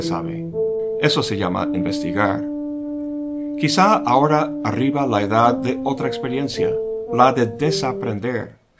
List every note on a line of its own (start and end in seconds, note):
0.00 0.52 E3
0.52 1.58 A3
1.58 5.40 D4
5.43 5.97 C4
5.97 6.52 A#3
6.55 7.07 A3
7.07 7.61 A#3
7.63 8.17 G3